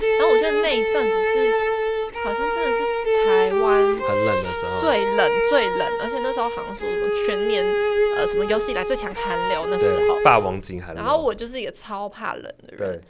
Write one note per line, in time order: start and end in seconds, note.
0.00 0.43 A4
0.43 0.67 G#4
0.69 2.10 A4
2.13 3.04 A#4
3.04 3.50 A4
3.50 3.97 G4
3.98 4.43 C5
4.43 6.78 A#4
6.78 9.12 G#4
9.15 9.62 A#4
9.62 10.55 G#4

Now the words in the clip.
然后我记得那一阵子是好像真的是台湾很冷的时候，最冷最冷，而且那时候好像说什么全年。呃，什么有史以来最强寒流那时候，霸王级寒流。然后我就是一个超怕冷的人，